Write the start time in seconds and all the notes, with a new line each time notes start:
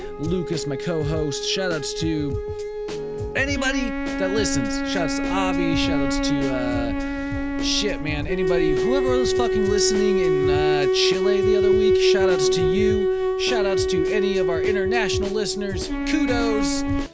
0.00 G#4
3.52 C#4
8.27 F#4
15.87 C#4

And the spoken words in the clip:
Lucas, my co host. Shout outs to anybody that listens. Shout outs to Avi. Shout outs to. Uh, shit, man. Anybody, whoever was fucking listening in uh, Chile the other week, shout outs to you. Shout outs to any of our international listeners. Kudos